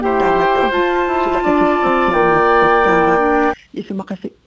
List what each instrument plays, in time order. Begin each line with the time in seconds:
0.00 bassoon E4, clarinet G4, oboe C5, flute G5
0.70 bassoon F4, clarinet F4, flute A5
1.07 bassoon E4
1.43 bassoon D4, oboe D5
1.81 bassoon C4
2.12 bassoon A#3, flute G5
2.83 clarinet E4
3.16 clarinet D4